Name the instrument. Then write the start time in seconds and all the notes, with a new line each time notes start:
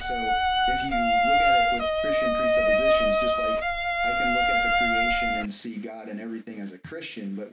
violin
0.00 F#5
0.90 F5
1.79 D#5
3.61 F5